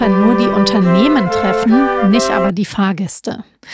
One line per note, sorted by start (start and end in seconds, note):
0.00 0.83 G3
0.00 1.23 G4
0.00 0.83 B4
0.00 0.84 D5
0.83 1.04 C4
0.83 1.67 C5
0.83 1.25 E5
1.08 1.26 B3
1.25 1.68 A3
1.25 1.67 A4
1.25 1.67 F5
1.67 2.11 B3
1.67 2.50 G4
1.67 2.11 D5
1.67 1.97 G5
1.97 2.07 F5
2.11 2.50 C4
2.11 2.50 C5
2.11 2.50 E5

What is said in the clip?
nur die Unternehmen treffen, nicht aber die Fahrgäste.